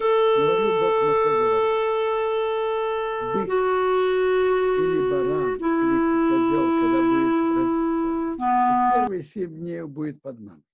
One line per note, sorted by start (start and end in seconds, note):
0.00 3.47 A4
3.47 5.56 F#4
5.59 8.38 E4
8.38 9.07 B3